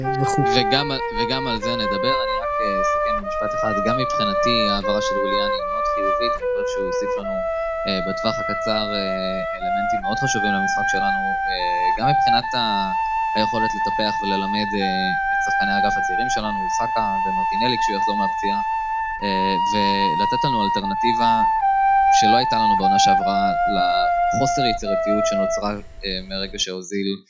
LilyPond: \new Staff \with { instrumentName = "flute" } { \time 4/4 \tempo 4 = 75 g'4 ais'4 c''4 d''4 | dis''4 d''4 c''4 d''4 | b'4 e''2. | f''8 g''2 a''8 g''8 a''8~ |
a''2~ a''8 g''4.~ | g''8 a''2.~ a''8 | ais''2 a''4 g''4 | a''8 g''8 f''2 e''4 | }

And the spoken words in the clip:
וכו'. וגם, וגם על זה נדבר, אני רק אה, אסכם במשפט אחד, גם מבחינתי ההעברה של ווליאן היא מאוד חיובית, אני חושב שהוא יוסיף לנו uh, בטווח הקצר uh, אלמנטים מאוד חשובים למשחק שלנו, uh, גם מבחינת ה... היכולת לטפח וללמד uh, את שחקני האגף הצעירים שלנו, סאקה ומרטינלי כשהוא יחזור מהפציעה, uh, ולתת לנו אלטרנטיבה שלא הייתה לנו בעונה שעברה לחוסר יצירתיות שנוצרה uh, מרגע שאוזיל